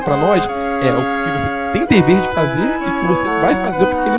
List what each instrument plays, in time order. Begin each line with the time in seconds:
0.00 bassoon G#3, clarinet G#4, oboe C5, flute F#5
0.47 bassoon C#4, oboe C#5, flute F5
1.86 bassoon D#4, clarinet F#4, oboe B4, flute F#5
2.32 clarinet E4, bassoon E4, flute G#5
2.57 bassoon D#4
2.80 bassoon C#4, oboe C#5
3.04 bassoon B3
3.24 bassoon A3, flute F#5
3.50 bassoon F#3
3.71 bassoon B3, clarinet D#4, oboe B4
3.97 oboe F#4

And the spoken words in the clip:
para nós é o que você tem dever de fazer e que você vai fazer porque ele